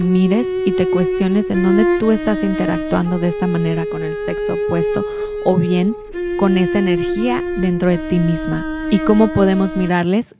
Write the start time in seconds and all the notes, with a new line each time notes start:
0.00 F#4
1.52 F4
2.01 D#4
3.04 G#4
6.13 F4
7.89 D#4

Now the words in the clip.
mires y te cuestiones en dónde tú estás interactuando de esta manera con el sexo opuesto o bien con esa energía dentro de ti misma y cómo podemos mirarles